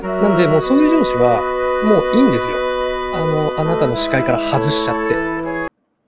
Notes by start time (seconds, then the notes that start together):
0.00 F#3 F#4 A#4 E5
0.60 B3 B4 D#5
3.63 A3
3.91 G#3 E4 E5
4.51 A3 C#5
4.83 A4
5.09 E3 B4
5.44 G#4 C#5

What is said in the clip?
なんで、もうそういう上司は、もういいんですよ。あの、あなたの視界から外しちゃって。